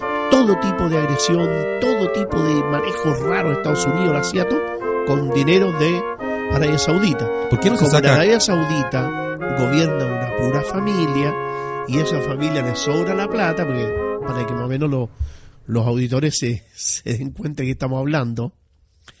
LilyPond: <<
  \new Staff \with { instrumentName = "trumpet" } { \time 4/4 \tempo 4 = 131 d''4 a'4 d''4 e''4~ | e''4 d''2 e''4 | f''4. d''4 c''4 cis''8~ | cis''4. dis''4 f''4 fis''8~ |
fis''4. f''8 fis''8 gis''4 fis''8~ | fis''8 f''4 dis''2 cis''8~ | cis''2 dis''4 e''4~ | e''4 dis''2 cis''4 | }
  \new Staff \with { instrumentName = "horn" } { \time 4/4 a'2 d''2 | cis''4 a'4. ais'4. | a'4. f'2~ f'8~ | f'8 ais'4 gis'2 ais'8~ |
ais'8 gis'2 cis''8 c''8 ais'8 | c''8 cis''2 c''4 gis'8~ | gis'2 fis'4 e'4 | a'2 gis'2 | }
  \new Staff \with { instrumentName = "trombone" } { \time 4/4 f'4 e'4 f'4 ais'4 | a'8 g'8 f'2 g'4 | c'4. ais4 c'4 ais8~ | ais8 f'4 dis'4 cis'4.~ |
cis'8 dis'4 cis'8 dis'8 f'4 fis'8~ | fis'8 gis'4 ais'8 fis'8 dis'8 f'16 fis'16 f'8~ | f'2 c'4 cis'4~ | cis'2~ cis'8 c'8 e'4 | }
  \new Staff \with { instrumentName = "tuba" } { \time 4/4 d'4 c'4 ais8 a8 g4 | a4 d'8 b8 ais4 g4 | f4. ais4 a4 ais8~ | ais4. c'4 cis'4 ais8~ |
ais8 c'4 cis'4 cis4 dis8~ | dis8 f4 fis4 gis4 cis8~ | cis2 gis4 cis'8 b8 | a8 gis8 fis4 gis4 cis4 | }
>>